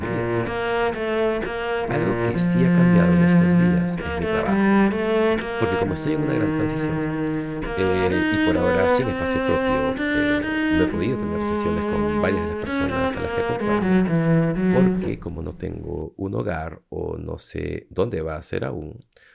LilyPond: \new Staff \with { instrumentName = "cello" } { \time 4/4 \tempo 4 = 128 ais,4 ais4 a4 ais4 | ais,4 f2.~ | f8 ais8 a8 g4 a4 ais8~ | ais8 dis2.~ dis8~ |
dis16 ais4 dis'4 b4 c'8.~ | c'4~ c'16 d'4 dis'4 gis8.~ | gis2. cis'8 c'8 | ais4 gis8 fis8 e4 fis4 | }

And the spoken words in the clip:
mi vida. Algo que sí ha cambiado en estos días es mi trabajo. Porque como estoy en una gran transición eh, y por ahora sin espacio propio, eh, no he podido tener sesiones con varias de las personas a las que acompaño. Porque como no tengo un hogar o no sé dónde va a ser aún,